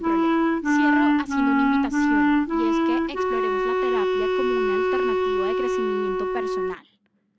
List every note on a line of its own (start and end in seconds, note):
0.00 0.61 E4
0.61 1.24 D4
1.26 1.89 C#4
1.89 2.46 D4
2.46 3.09 E4
3.13 6.72 F#4